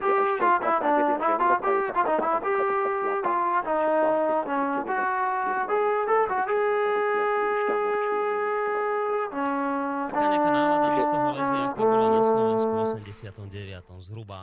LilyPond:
\new Staff \with { instrumentName = "trombone" } { \time 4/4 \tempo 4 = 148 g'4 f'8 e'8 d'4 e'8 f'8 | g'8. f'16 dis'8 e'8 g'2 | f'4 dis'2 cis'4 | fis'2 gis'4 a'8 fis'8 |
gis'1~ | gis'2. cis'4~ | cis'4 d'2. | cis'4 a2. | }